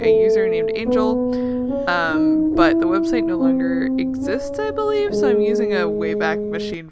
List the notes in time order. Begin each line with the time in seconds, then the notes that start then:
0.00 A3
0.85 B3
1.68 C#4
2.09 D#4
2.54 E4
3.39 C4
4.21 C#4
5.10 G#3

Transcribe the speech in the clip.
a user named Angel. Um, but the website no longer exists, I believe, so I'm using a Wayback Machine